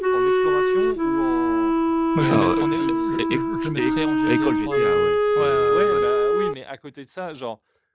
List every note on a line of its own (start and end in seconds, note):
0.00 0.94 F#4
0.95 3.75 E4
3.75 4.68 D#4
4.68 6.54 G#4